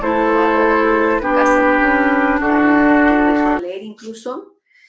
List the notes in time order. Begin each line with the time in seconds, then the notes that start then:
0.00 A3 E4 A4 C5
1.19 B3 D4 G4 B4
1.80 C#4
2.40 D4 F#4 A4